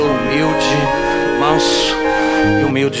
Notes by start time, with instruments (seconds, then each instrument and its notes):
0.00 cello C4, viola D#4, violin D#5 G#5
0.90 cello D4, viola F4, violin A#4
1.83 cello D#4, viola D#4, violin G5